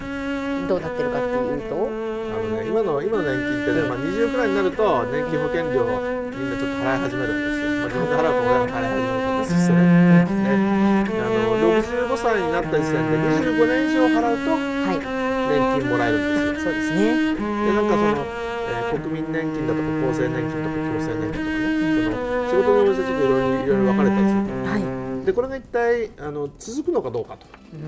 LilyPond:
\new Staff \with { instrumentName = "cello" } { \time 4/4 \tempo 4 = 76 cis'4 b4 a2 | d'4 cis'4 b2 | cis'4 d'4 b4 c'4 | f4 g4 a4 ais4 |
dis4 dis'4 cis'4 c'4 | d'4 dis'4 gis4 ais4 | dis2. dis'4 | b4 c'4 g4 c4 | }